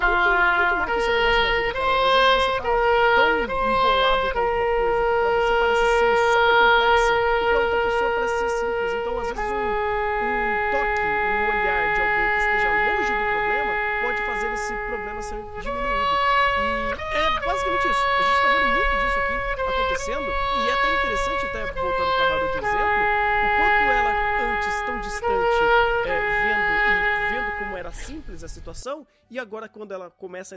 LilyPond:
\new Staff \with { instrumentName = "oboe" } { \time 4/4 \tempo 4 = 69 f'4 ais'4 c''4 ais'4 | c''4 ais'2.~ | ais'2~ ais'8. gis'4~ gis'16~ | gis'1~ |
gis'2 cis''4. dis''8 | cis''2~ cis''8 c''8 cis''4~ | cis''4 c''4 gis'2~ | gis'4 ais'4 gis'2 | }